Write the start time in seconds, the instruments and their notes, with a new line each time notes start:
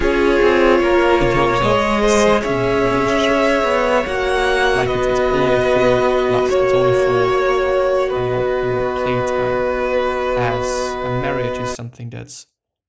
0.00 cello C#4, viola F4, violin G#4 C#5
0.42 cello C4
0.80 cello A#3, violin A#4
1.21 violin C#5
1.61 cello G#3, viola G#4, violin D#5
2.01 violin C5
2.41 cello C#4, violin C#5 E5
3.63 cello B3
4.06 cello A#3, viola F#4, violin F#5
4.85 cello B3, violin B4 D#5
6.49 cello A#3, violin C#5
8.09 cello B3, violin B4 D#5